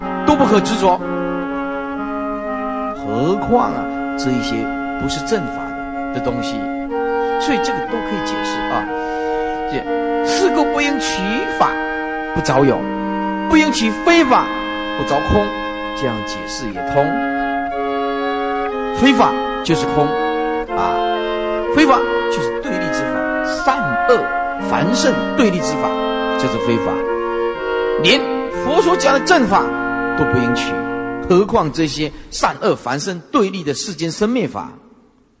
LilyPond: <<
  \new Staff \with { instrumentName = "flute" } { \time 4/4 \tempo 4 = 61 gis'4 cis''4 dis''4 f''4~ | f''2. g''4 | gis''4 fis''4 f''4 g''4~ | g''4 ais''4 gis''2~ |
gis''4 f''4. fis''8 gis''4 | fis''4 f''8 dis''8 cis''4 dis''4 | f''4 dis''2 cis''4 | c''2 ais'2 | }
  \new Staff \with { instrumentName = "oboe" } { \time 4/4 dis'4 gis'2.~ | gis'2. ais'4 | b'4 ais'2.~ | ais'2 c''2~ |
c''4 gis'4 cis''4 dis''4 | cis''4 c''4 ais'4 gis'8 fis'8 | f'4 ais'4 c''4. ais'8~ | ais'4 a'4 f'2 | }
  \new Staff \with { instrumentName = "clarinet" } { \time 4/4 c'4 cis'4. c'8 cis'4~ | cis'1 | dis'2 d'4 dis'4~ | dis'1~ |
dis'4 cis'4 gis'2 | cis'8 dis'8 f'2 dis'4 | cis'2 c'4 cis'8 f'8 | fis'8 c'8 f'8 dis'8 cis'2 | }
  \new Staff \with { instrumentName = "bassoon" } { \time 4/4 fis4 f8 cis8 gis4 cis4~ | cis2 cis'4 ais4 | gis4 dis4 ais4 dis'4~ | dis'4 g4 gis2~ |
gis4 cis4 cis'4 c'4 | ais4 a4 ais4 c'4 | cis'4 g4 a4 ais4 | dis4 f4 ais,2 | }
>>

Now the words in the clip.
都不可执着，何况啊这一些不是正法的的东西，所以这个都可以解释啊。这四故不应取法不着有，不应取非法不着空，这样解释也通。非法就是空啊，非法就是对立之法，善恶繁盛对立之法，这是非法。连佛所讲的正法。都不应取，何况这些善恶繁盛对立的世间生灭法。